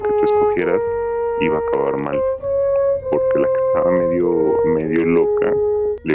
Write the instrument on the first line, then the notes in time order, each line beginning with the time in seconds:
horn
0.00 G#4
0.59 A#4
2.09 C5
2.39 C#5
3.02 C5
4.22 A#4
4.83 G#4